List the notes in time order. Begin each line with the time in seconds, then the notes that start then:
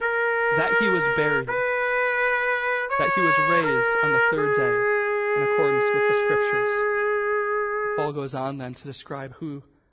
0.00 A#4
1.47 B4
2.89 C#5
3.63 A#4
4.37 G#4